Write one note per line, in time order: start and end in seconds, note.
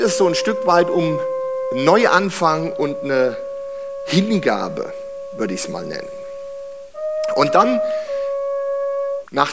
0.00 2.30 C5
2.30 6.91 C#5
6.94 8.06 D#5
8.06 9.22 C#5